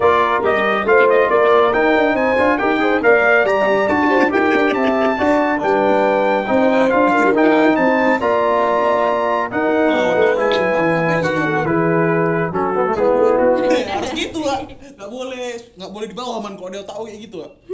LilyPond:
<<
  \new Staff \with { instrumentName = "trumpet" } { \time 4/4 \tempo 4 = 139 d''4 dis''4 f''8 dis''8 d''4 | g''4 gis''4 g''4 f''4 | ais''4 a''4 g''4 a''4~ | a''4 g''2. |
f''4 g''4 a''4 ais''4~ | ais''2 fis''2 | gis''2 fis''4 b'4~ | b'4 a'4 gis'4 fis'4 | }
  \new Staff \with { instrumentName = "horn" } { \time 4/4 ais'2 c''4 ais'4~ | ais'4 c''4 ais'8 c''8 d''4~ | d''4. c''8 ais'4 e''4 | d''4 b'2 c''4~ |
c''8 ais'4. c''4 d''4~ | d''2 ais'4 b'4~ | b'2~ b'8 a'8 gis'4~ | gis'4 fis'4 e'2 | }
  \new Staff \with { instrumentName = "trombone" } { \time 4/4 f'4 g'4 f'2 | dis'4. f'8 g'8 gis'8 ais'4 | g'4 fis'4 g'2 | fis'4 d'2 dis'4 |
f'4 dis'2 f'4~ | f'2 dis'2 | e'2 fis'4 e'4~ | e'4 cis'8 b16 a16 b2 | }
  \new Staff \with { instrumentName = "tuba" } { \time 4/4 ais4 g4 a4 ais4 | dis'8 d'8 c'8 d'8 dis'4 ais4 | g4 d'4 dis'8 d'8 c'4 | d'4 g2 c'4 |
d'4 dis'4 c'4 ais4~ | ais2 dis'4 b8 a8 | gis8 fis8 e4 dis4 e4~ | e4 fis4 gis8 a8 b4 | }
>>